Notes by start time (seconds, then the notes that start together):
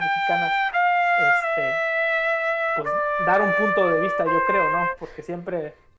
0.00 G5
0.73 F5
1.42 E5
2.85 D5
4.26 C5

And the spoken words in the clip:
mexicana, este, pues dar un punto de vista, yo creo, ¿no? Porque siempre